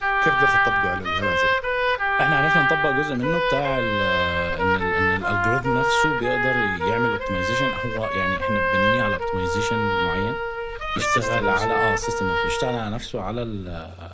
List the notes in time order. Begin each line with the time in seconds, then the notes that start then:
0.01 G4
1.04 D#5
1.21 C5
1.63 B4
1.98 G4
3.21 B4
3.63 C5
4.58 A#4
4.79 A4
5.21 F4
5.63 A#4
6.22 G#4
6.79 A#4
7.19 C5
8.02 C#5
8.39 C5
9.19 A#4
10.79 D#5
11.00 D5
11.22 C5
11.42 A#4
11.60 A4
12.02 A#4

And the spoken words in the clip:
كيف قدرت تطبقه على المنازل؟ إحنا عرفنا نطبق جزء منه بتاع ال إن ال إن ال algorithm نفسه بيقدر يعمل optimization هو يعني إحنا بنية على optimization معين يشتغل. على آه ال system نفسه يشتغل على نفسه على